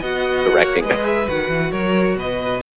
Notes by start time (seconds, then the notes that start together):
0.00 B3 F#4 D#5 F#5
0.59 A#3 C#5
0.80 G#3 G#4 B4 D#5
1.06 E5
1.27 D#3 F#4 F#5
1.48 E3
1.71 F#3 A#4 C#5
2.15 B2 B4 D#5